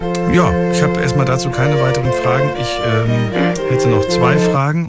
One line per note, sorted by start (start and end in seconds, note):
0.00 1.50 F3
0.00 3.02 F4
0.00 1.51 A4
0.00 1.51 C5
1.51 2.03 A#3
1.51 2.04 A#4
1.51 2.02 D5
2.03 2.55 A3
2.03 2.54 C5
2.03 2.53 C5
2.53 2.79 A#3
2.53 4.06 A#4
2.53 3.05 D5
2.79 3.05 A3
3.05 3.31 G3
3.05 3.30 D#4
3.05 3.31 D#5
3.30 3.55 F3
3.30 3.56 F4
3.30 3.56 D5
3.55 4.06 D#3
3.55 4.07 G4
3.55 4.56 C5
4.07 4.56 F3
4.07 4.31 F4
4.07 4.56 A4
4.31 4.56 D#4